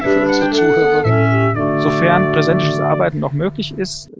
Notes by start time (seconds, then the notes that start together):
0.00 G3 D4 B4 E5
0.28 F#5
0.40 G5
0.50 A3 A4
0.56 F#5
0.79 B3
1.03 A2 C#4 E5
1.30 G4
1.53 D3 A3 F#4 D5